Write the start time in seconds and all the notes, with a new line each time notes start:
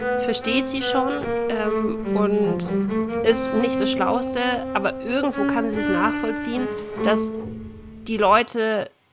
0.00 B3
0.41 C4
0.79 B3
1.23 A#3
1.64 A3
2.03 G3
2.45 F3
2.68 G3
2.89 A3
3.08 A#3
3.27 C4
5.32 C#4
5.75 D4
6.56 G#3
6.99 A3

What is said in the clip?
versteht sie schon ähm, und ist nicht das Schlauste, aber irgendwo kann sie es nachvollziehen, dass die Leute